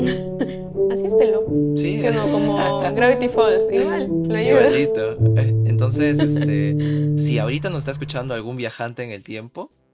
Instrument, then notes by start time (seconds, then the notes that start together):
tuba
0.00 F#3
0.75 G3
1.09 A3
1.47 D3
2.23 D4
2.58 C#4
2.96 B3
3.33 A3
3.70 G3
4.07 E3
4.43 A3
5.18 A2
5.92 D3